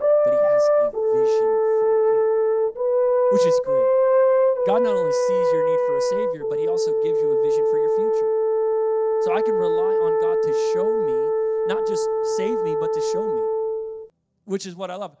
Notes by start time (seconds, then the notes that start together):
0.00 D5
0.93 A4
2.75 B4
3.65 C5
4.56 B4
6.40 A4